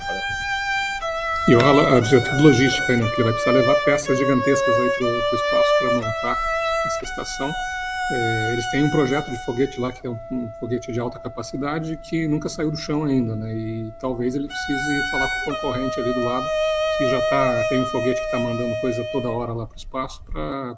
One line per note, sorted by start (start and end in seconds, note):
0.00 1.00 G5
1.00 2.00 E5
2.01 3.01 F#5
3.01 4.01 D5
4.05 5.00 C#5
5.00 6.00 D5
6.01 7.01 E5
7.03 10.00 F#5
10.00 14.50 E5
14.50 15.49 F#5
15.49 19.49 D#5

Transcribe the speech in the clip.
fora da Terra. E olha a diretora de logística né? Que ele vai precisar levar peças gigantescas aí para o espaço para montar essa estação. É, eles têm um projeto de foguete lá, que é um, um, foguete de alta capacidade, que nunca saiu do chão ainda, né? E talvez ele precise falar com o concorrente ali do lado, que já tá, tem um foguete que está mandando coisa toda hora lá para o espaço, para